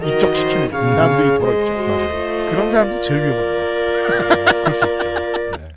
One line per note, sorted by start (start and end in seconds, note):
0.00 0.70 D#3
0.00 0.71 F#4
0.00 0.33 A#4
0.00 0.70 D#5
0.33 0.68 C5
0.71 1.40 C#3
0.71 1.76 G#4
0.71 1.40 C#5
0.71 1.40 F5
1.40 2.09 G#3
1.40 2.79 C5
1.40 2.78 D#5
1.76 2.11 F#4
2.09 2.79 A3
2.09 5.56 F4
2.78 5.56 A#3
2.78 5.56 A#4
2.78 5.56 D5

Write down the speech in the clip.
입적시키는. 사람들이 덜어 있죠. 맞아요. 그런 사람들이 제일 위험합니다. 어, 그럴 수 있죠. 네.